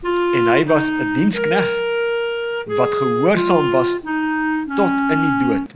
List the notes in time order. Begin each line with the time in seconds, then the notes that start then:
0.02 F4
0.64 D#4
1.33 A#4
2.67 G#4
3.33 F4
4.03 D#4
4.66 C#4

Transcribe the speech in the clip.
en hy was 'n dienskneg wat gehoorsaam was tot in die dood.